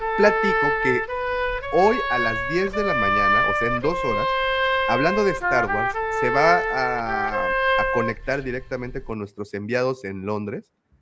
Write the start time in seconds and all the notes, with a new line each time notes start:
0.00 A4
1.08 B4
1.61 C#5
2.72 D5
3.82 C5
5.41 F4
5.66 G4
5.93 A4
7.05 G4
7.31 C5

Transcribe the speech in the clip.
platico que hoy a las 10 de la mañana, o sea, en dos horas, hablando de Star Wars, se va a, conectar directamente con nuestros enviados en Londres